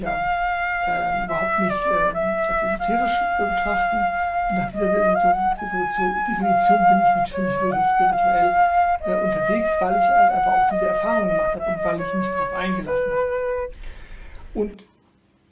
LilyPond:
\new Staff \with { instrumentName = "flute" } { \time 4/4 \tempo 4 = 140 f''2. e''4 | d''4 e''4. f''4.~ | f''2. dis''4 | f''8 fis''8 gis''2 f''4~ |
f''4 cis''4 fis''4 f''4~ | f''4 dis''2 f''4 | fis''4 dis''2 e''8 dis''8 | cis''2 b'2 | }